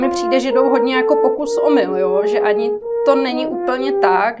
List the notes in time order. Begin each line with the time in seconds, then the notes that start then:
0.00 F4
0.48 A#4
0.91 A4
1.42 A#4
1.86 G#4
2.81 A#4
3.27 D#4
3.50 F4
3.76 G4